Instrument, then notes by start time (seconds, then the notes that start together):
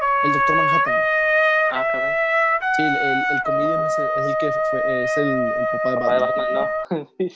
trumpet
0.00 C#5
0.85 D#5
1.74 E5
2.61 F#5
3.44 D#5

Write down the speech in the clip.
El, Doctor Manhattan. Ah, caray. Sí, el, el, el comedian es el, es el, que fue, es el, el papá de papá Batman. De Batman ¿no?